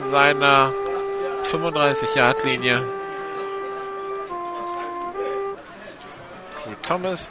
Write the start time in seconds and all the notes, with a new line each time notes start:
0.00 G4
1.71 A4
2.57 G4
4.28 F4
5.14 G4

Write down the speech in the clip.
seiner 35-Yard-Linie. Thomas,